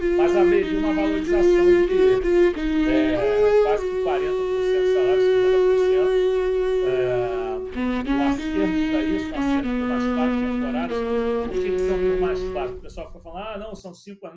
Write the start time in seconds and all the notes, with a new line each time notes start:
0.00 F4
0.62 D#4
1.26 F4
1.88 F#4
2.22 F4
2.55 D#4
3.16 G#4
3.77 F#4
7.75 B3
8.05 C#4
8.38 D#4
9.35 C#4
9.63 B3
10.89 A#3
11.50 F#3